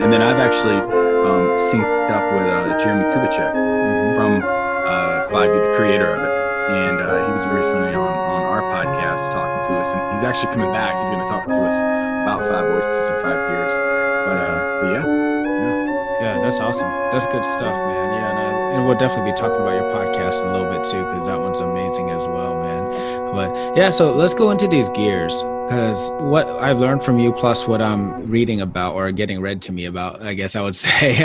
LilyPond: <<
  \new Staff \with { instrumentName = "trumpet" } { \time 4/4 \tempo 4 = 68 ais'4 f''2 g''4 | gis''4 f''4 dis''4 f''4 | fis''4 ais''4 gis''2 | ais''4 gis''4 fis''4 f''4~ |
f''4 fis''8 gis''8 a''4 gis''4 | a''2 fis''2 | dis''1~ | dis''1 | }
  \new Staff \with { instrumentName = "horn" } { \time 4/4 f'2 ais'2 | gis'4 cis''4 c''4 cis''4~ | cis''1~ | cis''4 dis''4 c''4 cis''4~ |
cis''4 a'8 b'8 cis''2~ | cis''1 | b'1~ | b'1 | }
  \new Staff \with { instrumentName = "trombone" } { \time 4/4 d'4 c'4 d'4 dis'4~ | dis'4 f'8 fis'8 gis'2 | cis'4 fis'4 f'2 | fis'4 dis'4 gis'2~ |
gis'4 fis'2 f'4 | fis'1~ | fis'1~ | fis'1 | }
  \new Staff \with { instrumentName = "tuba" } { \time 4/4 ais4 a4 ais4 dis'8 cis'8 | c'4 cis'4 gis4 cis'4 | ais8 gis8 fis4 cis4 cis'4 | fis4 c'4 gis4 cis'4~ |
cis'4 d'4 cis'8 b8 cis'4 | fis2 ais2 | b1~ | b1 | }
>>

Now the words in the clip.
And then I've actually um, synced up with uh, Jeremie Kubicek mm-hmm. from uh, Five, the creator of it. And uh, he was recently on on our podcast talking to us, and he's actually coming back. He's going to talk to us about Five Voices and Five Gears. But uh, but yeah, yeah. Yeah, that's awesome. That's good stuff, man. Yeah, and I, and we'll definitely be talking about your podcast in a little bit too, because that one's amazing as well, man. But yeah, so let's go into these gears because what I've learned from you, plus what I'm reading about or getting read to me about, I guess I would say,